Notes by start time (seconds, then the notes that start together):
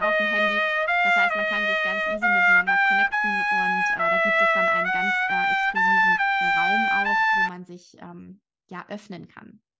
0.01 D#5
0.87 F5
1.30 D#5
2.21 F5
2.66 G5
3.11 G#5
3.98 E5
4.84 F#5
5.28 G5
5.74 A5
6.18 G5
7.04 A5